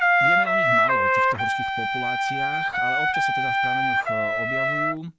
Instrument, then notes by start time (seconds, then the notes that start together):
trumpet
0.00 F5
0.45 E5
0.89 C5
1.38 G5
2.72 F#5
3.13 G5
4.05 E5